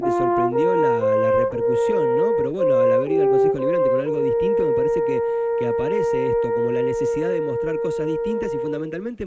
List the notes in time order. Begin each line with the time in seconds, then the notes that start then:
0.01 F4
0.52 A#4
1.00 C5
1.51 A#4
2.57 C5
3.05 G4
3.57 C5
4.05 A#4